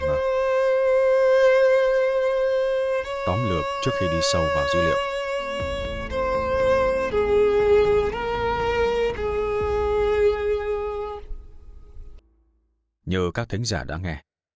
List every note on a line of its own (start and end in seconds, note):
0.00 3.04 C5
3.04 6.09 C#5
6.10 7.11 C5
7.11 8.12 G#4
8.12 9.14 A#4
9.16 11.19 G#4